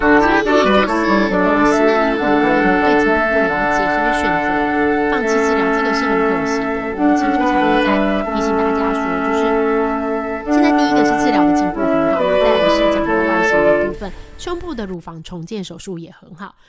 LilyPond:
<<
  \new Staff \with { instrumentName = "flute" } { \time 4/4 \tempo 4 = 138 a'4 d''4 cis''4 d''4 | e''4 fis''2 e''4 | fis''1 | e''1 |
fis''2 e''2~ | e''1 | fis''2. e''4 | d''2 cis''4 d''4 | }
  \new Staff \with { instrumentName = "oboe" } { \time 4/4 fis'8 g'8 a'8 b'8 a'2~ | a'1~ | a'1~ | a'1~ |
a'4 b'2 a'4~ | a'1~ | a'1 | b'2 a'2 | }
  \new Staff \with { instrumentName = "clarinet" } { \time 4/4 d'8 e'8 fis'4 e'4 d'4~ | d'8 cis'8 d'2~ d'8 cis'8 | d'1 | cis'1 |
d'2. cis'4~ | cis'1 | d'2. e'4 | fis'4 e'2 f'4 | }
  \new Staff \with { instrumentName = "bassoon" } { \time 4/4 d4 d'8 g8 a8 g8 fis8 d8 | a4 d8 e8 fis8 d8 a4 | d1 | a1 |
d'8 cis'8 b8 a8 g4 a4~ | a1 | d'4 d4 d'4 cis'4 | b8 a8 gis4 a4 d4 | }
>>